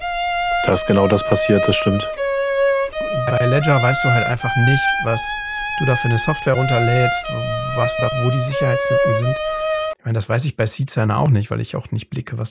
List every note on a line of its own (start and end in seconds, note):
0.00 0.71 F5
0.71 2.16 D#5
2.17 2.89 C#5
2.92 3.60 D#5
3.60 4.33 F5
4.39 5.06 G5
5.06 6.51 G#5
6.54 7.23 F5
7.23 8.50 D#5
8.51 9.22 C#5
9.22 9.93 D#5